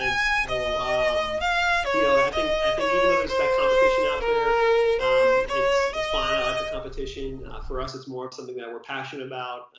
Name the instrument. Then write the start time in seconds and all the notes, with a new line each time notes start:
violin
0.00 G#5
0.48 D#5
1.40 F5
1.84 C#5
2.32 D#5
2.79 C#5
3.28 C5
4.20 A#4
4.99 C5
5.48 C#5
5.93 D#5